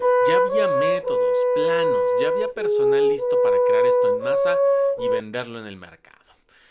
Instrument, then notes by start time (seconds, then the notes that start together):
horn
0.00 B4
0.49 C#5
1.03 B4
2.56 G#4
3.18 B4
4.19 C#5
4.97 B4